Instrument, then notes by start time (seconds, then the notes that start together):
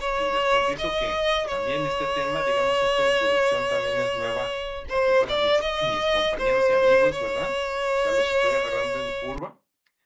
violin
0.00 C#5
0.78 D#5
1.47 C#5
4.89 C5
5.28 D5
5.61 D#5
6.38 C5
7.11 C#5